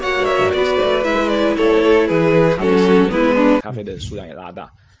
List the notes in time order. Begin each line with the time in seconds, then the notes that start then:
0.00 A#3 F#4 C#5 F#5
0.25 E5
0.53 B3 B4 D5
0.80 A3
1.03 G#3 E4 E5
1.28 D5
1.57 A3 A4 C#5
2.07 E3 G#4 B4
2.57 F#3 C#4 F#4 A4
3.08 G#3 B3 E4 B4
3.35 D4